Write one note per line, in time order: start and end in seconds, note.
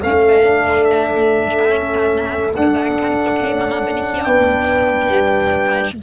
0.00 2.56 A3
0.00 0.42 C#4
0.00 4.23 A4
0.00 0.83 F5
0.42 1.68 D4
0.83 2.52 E5
1.68 2.52 C#4
2.55 3.40 D4
2.55 5.92 D4
2.55 4.23 F#5
3.41 4.26 C#4
4.23 5.08 B3
4.23 5.92 B4
4.23 5.92 G5
5.08 5.92 G3